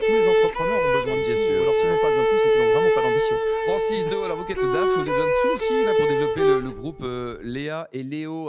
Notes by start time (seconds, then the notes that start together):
0.00 A4
0.54 B4
1.05 A4
4.56 F#4
5.07 B4
5.59 A4
6.36 G4